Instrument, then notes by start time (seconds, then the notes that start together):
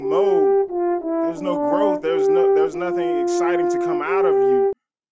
horn
0.00 G4
0.68 F4
1.01 E4
1.35 D4
2.03 G4
2.72 F4
4.05 G4